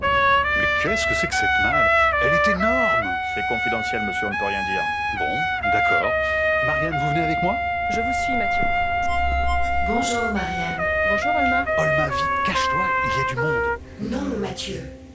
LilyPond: \new Staff \with { instrumentName = "trumpet" } { \time 4/4 \tempo 4 = 139 cis''4 d''4 e''4 fis''4 | e''4 d''4 e''4 fis''4~ | fis''2 gis''2 | fis''4 f''4 dis''2 |
f''1~ | f''1 | fis''4 dis''4 f''4 dis''4 | cis''4 c''2 ais'4 | }